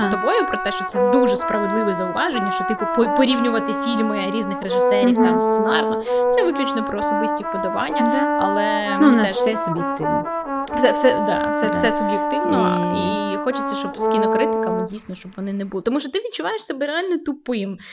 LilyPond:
\new Staff \with { instrumentName = "trombone" } { \time 4/4 \tempo 4 = 129 fis'2 b4 e'4~ | e'4 fis'4 e'8 d'8 cis'4~ | cis'2 b4 a4~ | a4 b4 cis'4 d'4 |
e'4 d'2 cis'4 | b8 e'8 cis'8 d'8 e'8 cis'8 d'4~ | d'1~ | d'4 cis'4 a2 | }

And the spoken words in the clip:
з тобою про те, що це дуже справедливе зауваження, що типу порівнювати фільми різних режисерів угу. там сценарно. Це виключно про особисті вподобання. Да. Але ну, у нас теж... все суб'єктивно. Все все, да, все, да. все суб'єктивно, і... і хочеться, щоб з кінокритиками дійсно, щоб вони не були. Тому що ти відчуваєш себе реально тупим.